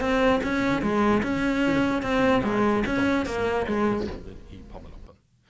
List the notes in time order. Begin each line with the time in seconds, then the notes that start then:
0.00 C4
0.43 C#4
0.81 G#3
1.23 C#4
2.02 C4
2.43 G#3
2.86 C#4
3.25 A#3
3.66 G#3